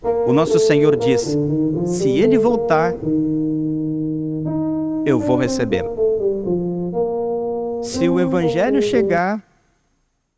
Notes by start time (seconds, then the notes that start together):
0.04 A#3
0.48 A3
0.99 A#3
1.24 D3
1.48 D#3
1.75 F3
1.99 G3
2.20 A3
2.48 A#3
3.02 D#3
4.45 D#4
5.20 D4
5.45 C4
5.71 A#3
5.96 A3
6.19 G3
6.45 F3
6.93 A#3
7.93 C4
8.40 A#3
8.65 G#3
8.92 G3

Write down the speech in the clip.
O nosso Senhor diz: se ele voltar, eu vou recebê-lo. Se o Evangelho chegar